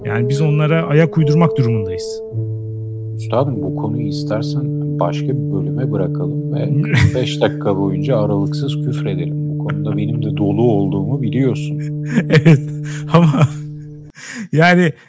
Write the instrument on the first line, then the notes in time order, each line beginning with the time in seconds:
tuba
0.00 G#3
1.18 A3
2.32 A2
3.53 D3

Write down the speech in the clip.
Yani biz onlara ayak uydurmak durumundayız. Üstadım bu konuyu istersen başka bir bölüme bırakalım ve 5 dakika boyunca aralıksız küfredelim. Bu konuda benim de dolu olduğumu biliyorsun. evet ama yani